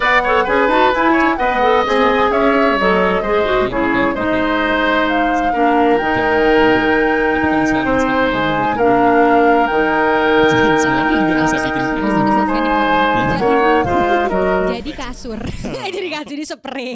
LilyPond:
<<
  \new Staff \with { instrumentName = "flute" } { \time 4/4 \tempo 4 = 130 fis''4 gis''8 a''8 gis''4 fis''4 | gis''4 e''4 dis''2 | cis''4 dis''2 f''4~ | f''4 g''2.~ |
g''2 gis''4 f''4~ | f''4 g''2.~ | g''2 ais''4 gis''4~ | gis''4 fis''4 f''4 dis''4 | }
  \new Staff \with { instrumentName = "oboe" } { \time 4/4 d''8 cis''8 b'4. cis''8 dis''4~ | dis''4 cis''2 c''4 | gis'4 c''2. | ais'1~ |
ais'4 c''2 ais'4~ | ais'1~ | ais'2. c''4~ | c''4 cis''4 c''4 ais'4 | }
  \new Staff \with { instrumentName = "clarinet" } { \time 4/4 b'8 a'8 gis'8 fis'8 e'4 b'8 a'8 | gis'2 a'4 gis'8 fis'8 | e'4 dis'2. | d'4 dis'2.~ |
dis'2. d'4~ | d'4 dis'2.~ | dis'1~ | dis'4 cis'8 dis'8 f'4 fis'4 | }
  \new Staff \with { instrumentName = "bassoon" } { \time 4/4 b4 cis'8 dis'8 e'4 b4 | c'4 cis'4 fis4 gis4 | cis4 gis2. | ais4 dis2. |
dis'4 c'4 gis4 ais4~ | ais4 dis2. | dis'2 g4 gis4~ | gis4 ais4 gis4 fis4 | }
>>